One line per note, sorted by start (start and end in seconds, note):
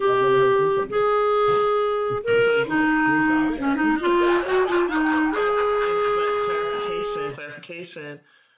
0.00 0.87 G4
0.89 2.22 G#4
2.23 2.66 A#4
2.66 3.55 D#4
3.57 3.75 C#4
3.75 3.97 D#4
3.99 4.44 F4
4.44 4.67 F#4
4.68 4.88 F4
4.88 5.32 D#4
5.32 7.32 G#4